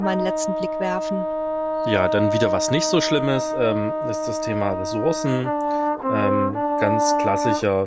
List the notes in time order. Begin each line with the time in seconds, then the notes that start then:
0.00 D#4
5.43 D4
6.01 C4
6.52 D4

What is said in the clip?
mal einen letzten Blick werfen. Ja, dann wieder was nicht so Schlimmes ähm, ist das Thema Ressourcen. Ähm, ganz klassischer